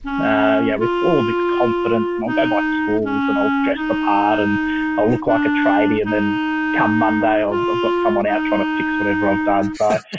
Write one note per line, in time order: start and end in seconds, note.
0.04 0.77 C#4
0.77 2.25 F4
2.25 3.00 D#4
3.02 3.74 C#4
3.74 5.24 D#4
5.24 5.99 D4
6.03 7.48 D#4
7.48 8.23 F4
8.24 9.74 D#4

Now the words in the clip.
uh, yeah, with all this confidence and I'll go buy tools and I'll dress the part and I'll look like a tradie and then come Monday I've, I've got someone out trying to fix whatever I've done. So